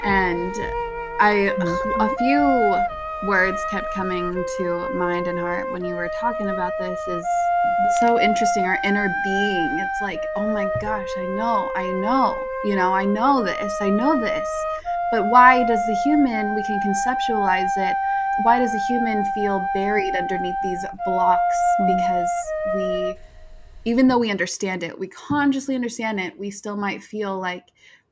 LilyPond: \new Staff \with { instrumentName = "flute" } { \time 4/4 \tempo 4 = 83 ais'2 c''4 f''4 | dis''2 c''2 | dis''2 f''2 | g''2 dis''4 c''4~ |
c''2~ c''8 dis''4.~ | dis''8 f''2 g''4.~ | g''1~ | g''4 f''2 dis''4 | }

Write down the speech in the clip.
And I, a few words kept coming to mind and heart when you were talking about this is so interesting our inner being it's like oh my gosh i know i know you know i know this i know this but why does the human we can conceptualize it why does the human feel buried underneath these blocks mm-hmm. because we even though we understand it, we consciously understand it, we still might feel like